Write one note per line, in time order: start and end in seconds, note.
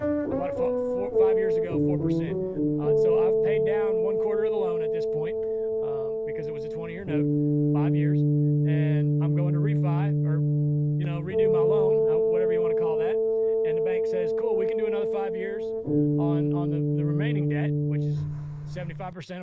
0.00 0.28 D4
0.31 0.56 C#4
0.56 1.12 B3
1.12 1.68 A3
1.71 1.99 D3
1.99 2.27 E3
2.28 2.55 F#3
2.55 2.83 D3
2.83 7.07 A3
7.07 11.30 D3
11.30 15.83 A3
15.86 18.13 D3